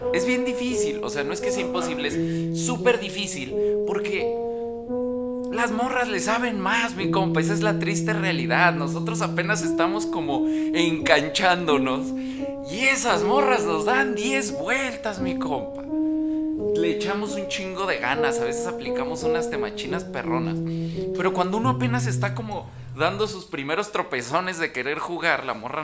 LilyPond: \new Staff \with { instrumentName = "tuba" } { \time 4/4 \tempo 4 = 86 b4 gis4 b4 e4 | fis4 gis4 ais4 b4~ | b2 e2~ | e4.~ e16 e'4 dis'4 cis'16~ |
cis'8. c'4 cis'4 gis4~ gis16~ | gis8. cis'4 c'8 cis'8 dis'4 gis16~ | gis8. cis'4~ cis'16 ais4 b8 ais8 | gis8 fis8 e4 fis4 b,4 | }